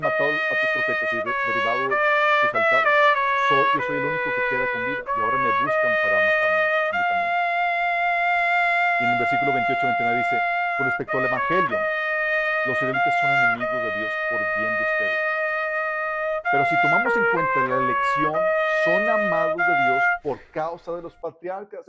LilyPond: \new Staff \with { instrumentName = "trumpet" } { \time 4/4 \tempo 4 = 95 dis''2 cis''4 d''4 | e''8 d''8 cis''4 b'2 | cis''4 dis''2 f''4~ | f''1~ |
f''4. dis''8 cis''8 dis''4.~ | dis''8 f''4 dis''2~ dis''8~ | dis''2 f''4 ais'8 c''8 | cis''4 dis''2 f''4 | }